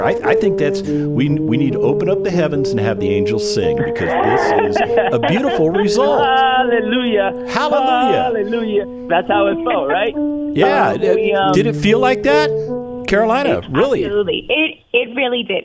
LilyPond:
\new Staff \with { instrumentName = "tuba" } { \time 4/4 \tempo 4 = 142 ais8 a8 g4 d4 dis4 | gis4 g8 f8 g4 gis4~ | gis8 ais4 b8 ais8 gis4 ais8~ | ais8 b8 ais8 gis4 ais4 b8~ |
b1~ | b2 e'4 cis'4 | d'4 g4 a4 d4 | gis4 a4 b4 fis4 | }